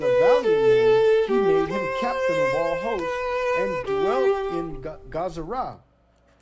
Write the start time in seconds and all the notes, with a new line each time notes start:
0.00 B4
0.43 A4
1.28 G4
1.69 C5
2.98 B4
3.84 G4